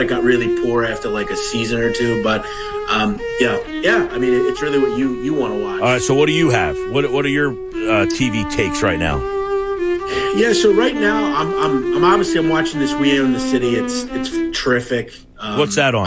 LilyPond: \new Staff \with { instrumentName = "viola" } { \time 4/4 \tempo 4 = 132 f'2 gis'2 | ais'4 gis'2 ais'4 | dis'8 f'8 fis'4 gis'4 fis'4~ | fis'1~ |
fis'4 e'4 d'2 | g'4. f'8 g'4 f'8 e'8 | d'4 g'4 f'4 e'4 | d'4 c'4 b4 c'8 e'8 | }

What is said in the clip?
it got really poor after like a season or two. But um, yeah, yeah. I mean, it, it's really what you you want to watch. All right. So what do you have? What what are your uh, TV takes right now? Yeah. So right now, I'm I'm I'm obviously I'm watching this We Own the City. It's it's terrific. Um, What's that on?